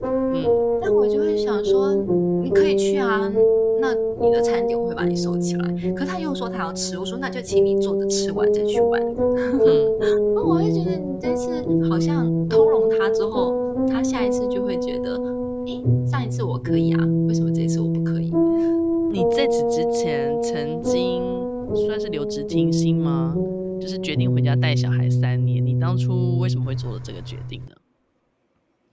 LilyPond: \new Staff \with { instrumentName = "tuba" } { \time 4/4 \tempo 4 = 72 c'8 ais8 gis4 g8 f8 g4 | a4 ais4 f4 fis4~ | fis4 g4 gis8 ais8 b8 a8 | gis8 e8 fis8 b8 e4 a4 |
b8 c'8 b2 b,4 | e2 e'4 ais4~ | ais4 b4 gis4 e4 | fis4 b,2. | }